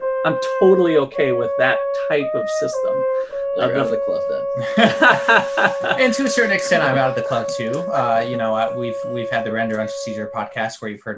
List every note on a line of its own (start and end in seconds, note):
0.00 1.09 C5
1.12 2.19 C#5
2.19 2.73 D#5
2.73 3.28 C5
3.29 10.71 C#5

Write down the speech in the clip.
I'm totally okay with that type of system. You're out of the club then. and to a certain extent, I'm out of the club too. Uh, you know, uh, we've we've had the Render Unto Caesar podcast where you've heard